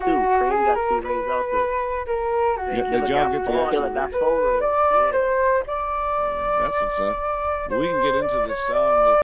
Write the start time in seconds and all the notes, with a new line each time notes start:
0.00 F#4
0.50 G#4
0.74 A#4
1.03 B4
2.06 A#4
2.56 F#4
4.12 B4
4.60 D5
5.12 C5
5.67 D5
7.70 C5
8.21 D5
8.48 C#5
8.73 D5